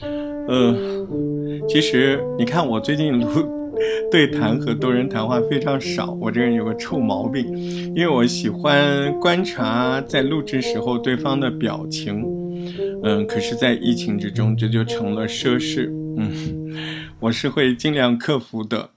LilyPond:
\new Staff \with { instrumentName = "tuba" } { \time 4/4 \tempo 4 = 113 d'4 g4 d4 a4 | b4 cis'4 d'4 a4 | d4 g4 a4 f4 | ais4 c'4 f2~ |
f4 f'4 c'8 ais8 gis4 | ais4 dis2 f4 | g8 a8 ais4 f4 ais,4 | ais4 dis2. | }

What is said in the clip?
呃，其实你看，我最近录对谈和多人谈话非常少，我这个人有个臭毛病，因为我喜欢观察在录制时候对方的表情。嗯，可是，在疫情之中，这就成了奢侈。嗯，我是会尽量克服的。